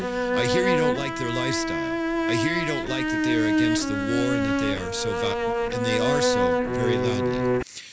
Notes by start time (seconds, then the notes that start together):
0.00 B3
0.95 E4
2.87 D#4
3.80 C#4
4.78 A#3
5.71 B3
6.65 B2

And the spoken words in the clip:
I hear you don't like their lifestyle. I hear you don't like that they are against the war and that they are so and they are so very loudly.